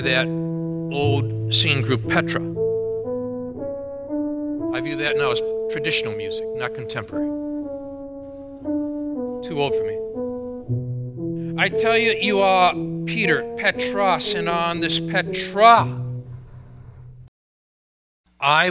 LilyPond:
\new Staff \with { instrumentName = "tuba" } { \time 4/4 \tempo 4 = 118 e2 a,2 | e4 a4 b4 cis'4 | d'4 e'4 a2~ | a2 d'4 cis'4~ |
cis'4 d'4 b4 a4 | b4 b,4 e4 a4 | b4 e4 ais4 b4 | gis8 fis8 e4 fis4 b,4 | }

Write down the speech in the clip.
that old scene group Petra, I view that now as traditional music, not contemporary. Too old for me. I tell you, you are Peter, Petros, and on this Petra I